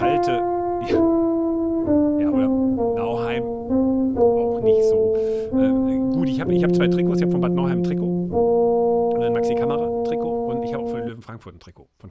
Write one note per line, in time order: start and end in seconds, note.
0.00 0.92 F4
0.93 1.85 E4
1.86 2.31 D4
2.31 2.77 C4
2.77 3.69 A#3
3.69 4.15 C4
4.16 4.61 A#3
4.61 5.51 A3
5.51 6.44 C4
6.46 8.30 F3
8.32 11.09 A#3